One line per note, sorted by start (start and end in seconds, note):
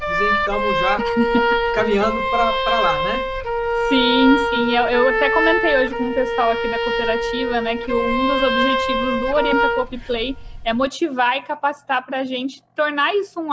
0.00 0.49 D5
0.51 0.97 C5
0.97 1.96 A#4
1.99 3.44 C5
3.44 4.92 A#4
4.92 5.90 A4
5.91 7.87 A#4
7.87 9.35 C5
9.35 9.85 A#4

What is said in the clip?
Dizem que estamos já caminhando para lá, né? Sim, sim. Eu, eu, até comentei hoje com o pessoal aqui da cooperativa, né, que um dos objetivos do Orienta Copy Play é motivar e capacitar para a gente tornar isso um